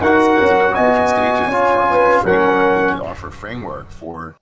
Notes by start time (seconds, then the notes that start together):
0.00 D#4 F#4 A#4 F#5
0.41 C#4
0.74 B3 D#5 G#5
1.47 C#4 F4 C#5
1.90 B4
2.24 F#3 C#4 A#4 F#5